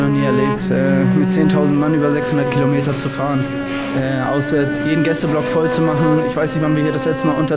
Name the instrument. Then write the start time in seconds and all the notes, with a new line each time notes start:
cello
0.00 G#3
0.59 F#3
1.74 B3
2.85 C#4
4.05 D4
5.20 B3
6.35 C4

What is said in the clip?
noch nie erlebt. Äh, mit 10.000 Mann über 600 Kilometer zu fahren, äh, auswärts jeden Gästeblock voll zu machen. Ich weiß nicht, wann wir hier das letzte Mal unter